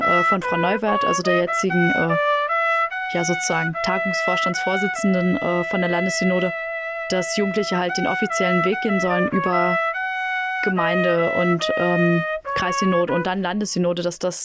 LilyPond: \new Staff \with { instrumentName = "trumpet" } { \time 4/4 \tempo 4 = 145 e''4 b'4 cis''4 dis''8 e''8 | fis''4 d''4 e''4 fis''4~ | fis''4 e''2 fis''4 | e''1~ |
e''2. fis''4 | e''4 fis''8 e''8 d''8 cis''8 e''4 | fis''2 dis''4 e''4 | dis''2 cis''4. b'8 | }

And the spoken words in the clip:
äh, von Frau Neuwert, also der jetzigen, äh, ja sozusagen Tagungsvorstandsvorsitzenden äh, von der Landessynode, dass Jugendliche halt den offiziellen Weg gehen sollen über Gemeinde und ähm, Kreissynode und dann Landessynode, dass das